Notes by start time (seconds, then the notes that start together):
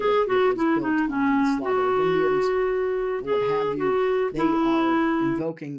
0.00 G#4
0.27 F#4
0.55 E4
0.80 D#4
1.07 C#4
1.62 F#4
3.24 G#4
3.76 F#4
4.36 E4